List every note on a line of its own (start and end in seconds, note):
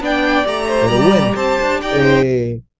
0.00 0.44 B3
0.00 0.44 D4
0.00 0.67 D5
0.00 0.47 G5
0.44 0.89 A3
0.44 2.22 G4
0.44 1.36 A#5
0.67 0.87 C5
0.87 1.33 G3
0.87 1.32 D5
1.35 1.57 C4
1.35 1.80 C5
1.35 1.80 A5
1.60 1.82 D4
1.81 2.23 D#4
1.81 2.02 D5
1.81 2.23 G5
2.02 2.23 C5